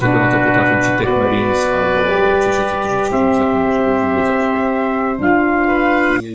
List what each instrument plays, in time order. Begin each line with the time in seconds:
0.00 tuba B2, saxophone D4, oboe F#4, trumpet B4
1.01 tuba B3, saxophone F#4, oboe B4, trumpet D5
2.05 tuba G3, saxophone G4
3.10 tuba C4, oboe C5, trumpet E5
5.18 tuba D4, saxophone F4, trumpet F5
5.67 oboe B4